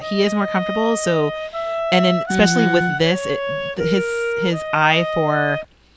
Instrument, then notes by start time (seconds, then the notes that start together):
clarinet
0.00 D#5
1.52 E5
2.26 F#5
3.01 C#5
3.77 A#4
4.51 D#5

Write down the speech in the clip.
he is more comfortable. So and then especially with this it, his his eye for